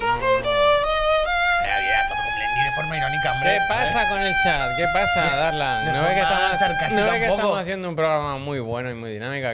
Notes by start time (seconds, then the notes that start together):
0.00 A#4
0.20 C5
0.44 D5
0.84 D#5
1.25 F5
1.68 G5
2.08 G#5
2.93 G5
3.78 G#5
4.15 G5
4.59 F5
5.44 G5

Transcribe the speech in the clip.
No, no. Eh, A tope con Melendi de forma irónica, hombre. ¿Qué pasa con el chat? ¿Qué pasa, Darlan? de ¿No ves que, estamos, ¿no ves que poco? estamos haciendo un programa muy bueno y muy dinámico?